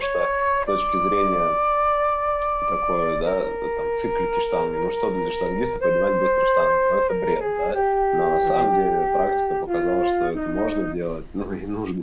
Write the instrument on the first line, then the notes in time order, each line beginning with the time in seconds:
flute
0.00 C#5
0.66 D5
3.24 A#4
5.81 C5
7.09 A#4
7.40 G#4
7.74 G4
9.66 F4
10.33 D#4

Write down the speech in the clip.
что с точки зрения такое, да, там, циклики штанги. Ну, что для штангиста поднимать быстро штангу? Ну, это бред, да. Но на самом деле практика показала, что это можно делать, ну, и нужно